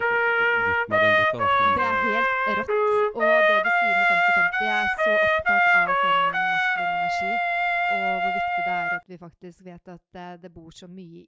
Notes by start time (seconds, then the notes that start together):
0.00 A#4
0.90 D#5
1.38 C#5
1.78 C5
2.68 G#4
3.19 D#5
3.64 F5
4.52 F#5
4.97 D#5
5.45 F5
5.86 C#5
6.33 F#5
6.76 F5